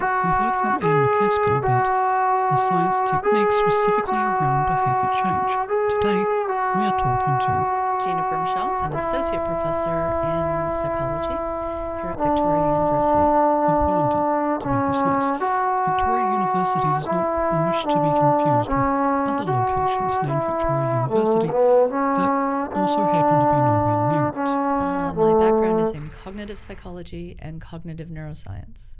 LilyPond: \new Staff \with { instrumentName = "trombone" } { \time 4/4 \tempo 4 = 74 fis'4 gis'4 fis'2 | gis'4 fis'2 gis'4 | fis'2. e'4~ | e'2. d'4~ |
d'2 cis'4 fis'4~ | fis'4 e'4 d'4 cis'4 | fis'4 e'4 a8 b8 cis'4 | d'2 cis'4 a4 | }